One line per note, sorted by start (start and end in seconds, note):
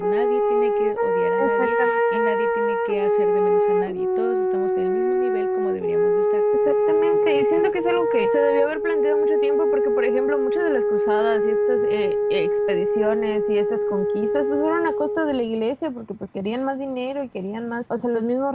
0.00 0.96 G#4
0.96 2.89 A#4
2.89 3.86 G#4
3.87 5.80 F#4
5.80 7.73 G#4
7.74 8.71 A#4
8.72 15.48 G#4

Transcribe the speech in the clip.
Nadie tiene que odiar a nadie y nadie tiene que hacer de menos a nadie. Todos estamos en el mismo nivel como deberíamos de estar. Exactamente. Y siento que es algo que se debió haber planteado mucho tiempo porque, por ejemplo, muchas de las cruzadas y estas eh, expediciones y estas conquistas pues fueron a costa de la iglesia porque pues querían más dinero y querían más, o sea, los mismos